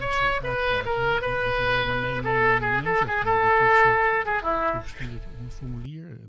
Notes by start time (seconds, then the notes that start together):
0.00 C#5
0.43 B4
0.85 A#4
1.21 B4
2.23 A4
2.61 G#4
2.85 A4
3.07 G#4
3.25 A4
4.25 G#4
4.42 E4